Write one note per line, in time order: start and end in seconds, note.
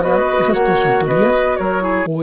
0.00 0.53 B3
0.00 1.80 F#4
0.00 0.52 B4
0.00 0.53 D#5
0.52 1.05 A#3
0.52 1.04 C#5
0.52 1.05 F#5
1.06 1.59 B3
1.06 1.58 B4
1.06 1.56 D#5
1.56 2.06 F#3
1.56 1.83 A#4
1.56 2.06 C#5
1.80 2.05 E4
1.80 2.06 G#4